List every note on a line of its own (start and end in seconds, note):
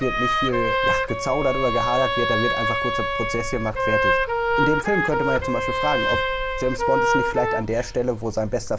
0.00 0.51 D#5
0.51 1.07 C5
1.08 3.72 C#5
3.75 4.27 C5
4.27 4.83 A#4
4.84 5.10 G#4
5.10 5.38 A#4
5.41 6.78 C5
6.78 7.34 A#4
7.34 7.62 A4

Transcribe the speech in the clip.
wird, nicht viel ja, gezaudert oder gehadert wird. Da wird einfach kurzer Prozess gemacht, fertig. In dem Film könnte man ja zum Beispiel fragen, ob James Bond ist nicht vielleicht an der Stelle, wo sein bester